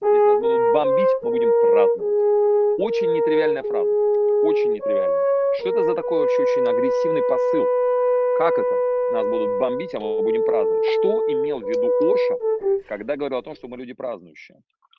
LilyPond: \new Staff \with { instrumentName = "horn" } { \time 4/4 \tempo 4 = 150 gis'4 ais'4 c''4 ais'4~ | ais'4 gis'2 ais'4~ | ais'4 gis'2. | cis''2 ais'4 b'4~ |
b'1~ | b'1~ | b'4 a'2.~ | a'4 b'2 a'8 g'8 | }